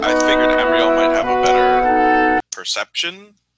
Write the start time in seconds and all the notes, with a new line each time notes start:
0.00 B3 D#4 F#4 D#5
0.62 E4 E5
1.19 B2 F#4 B4 F#5
1.83 D#4 A4